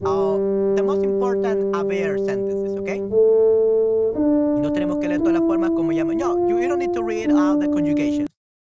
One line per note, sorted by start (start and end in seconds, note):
0.00 3.09 G3
3.09 4.13 A3
4.14 5.18 D4
5.19 6.21 E4
6.21 7.23 F4
7.23 8.27 D4